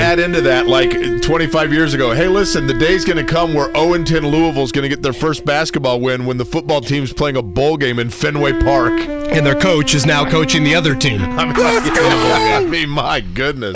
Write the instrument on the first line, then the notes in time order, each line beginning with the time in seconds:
viola
0.00 F4
1.44 E4
4.88 F4
8.37 E4
9.06 D4
9.80 C4
11.17 B3
11.87 E4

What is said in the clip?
add into that like 25 years ago. Hey, listen, the day's going to come where 0 and 10 Louisville's going to get their first basketball win when the football team's playing a bowl game in Fenway Park. and their coach is now coaching the other team. I mean, I mean my goodness.